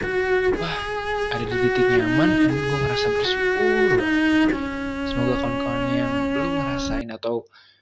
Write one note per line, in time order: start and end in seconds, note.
0.02 0.52 F#4
0.54 1.51 G#4
1.51 1.99 F#4
1.99 2.49 D#4
2.49 3.24 G#4
3.24 3.99 F#4
3.99 4.49 D#4
4.52 7.01 C#4